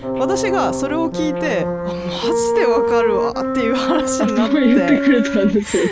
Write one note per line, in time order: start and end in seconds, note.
0.00 1.11 C3
1.11 2.21 F3
2.21 3.32 A#3
3.32 4.41 C4
4.41 5.53 C#4